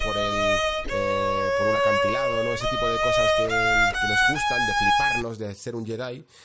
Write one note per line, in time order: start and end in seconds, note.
0.00 0.85 D#5
0.89 2.60 C#5
2.60 3.47 D#5
3.49 3.92 F5
3.94 4.35 F#5
4.35 5.22 G#5